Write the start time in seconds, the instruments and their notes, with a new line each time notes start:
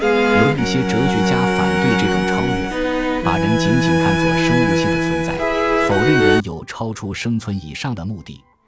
0.00 cello G#3, viola B3, violin G#4 F5
0.56 cello F#3, viola C#4, violin A#4 F#5
2.70 cello B3, viola D#4, violin B4
3.22 cello E3, viola E4, violin G#5
5.37 cello E4, viola G#4, violin E5
5.89 cello D#4, viola F#4, violin F#5
6.17 violin A4